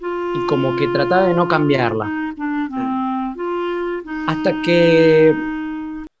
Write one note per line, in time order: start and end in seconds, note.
0.00 1.98 F4
1.98 2.32 D#4
2.37 2.68 D4
2.68 3.35 C4
3.35 4.02 F4
4.03 6.06 D#4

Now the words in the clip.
y como que trataba de no cambiarla. Hasta que